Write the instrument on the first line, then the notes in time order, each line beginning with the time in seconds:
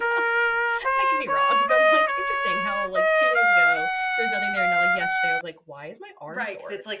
trumpet
0.00 A#4
0.84 C5
1.27 C#5
1.68 D#5
2.07 C#5
2.95 D#5
3.34 F5
3.75 F#5
4.56 F5
4.99 F#5